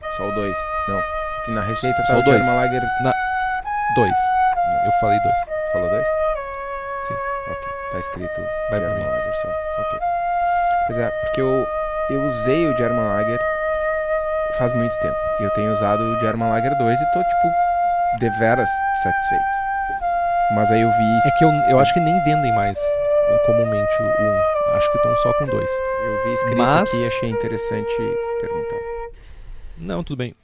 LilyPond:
\new Staff \with { instrumentName = "flute" } { \time 4/4 \tempo 4 = 66 dis''2 f''4 fis''4 | gis''8 fis''8 f''4 dis''4 cis''4~ | cis''4 dis''2 f''4 | dis''1~ |
dis''2 f''2 | g''2 f''2~ | f''4 d''4 dis''4 d''4 | c''2 ais'2 | }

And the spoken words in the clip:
Só o 2. Não. Porque na receita Só tá o o dois. German Lager. 2. Não. Eu falei 2. Falou 2? Ok. Tá escrito Vai German. Lager só. Ok. Pois é, porque eu, eu usei o German Lager faz muito tempo. E eu tenho usado o German Lager 2 e tô, tipo, deveras satisfeito. Mas aí eu vi, É que eu, eu acho que nem vendem mais uh, comumente o 1. Acho que estão só com dois. eu vi escrito Mas- aqui e achei interessante perguntar. Não, tudo bem.